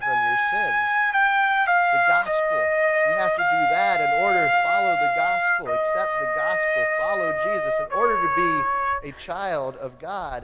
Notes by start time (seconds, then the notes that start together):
0.00 G#5
1.13 G5
1.67 F5
2.25 D#5
3.38 F5
5.66 D#5
7.89 C#5